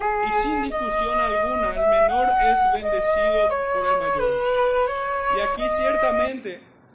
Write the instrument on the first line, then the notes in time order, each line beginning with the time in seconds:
flute
0.00 G#4
0.70 D#5
1.75 E5
2.08 F#5
2.81 D#5
3.49 C#5
4.19 B4
4.87 C#5
5.58 D#5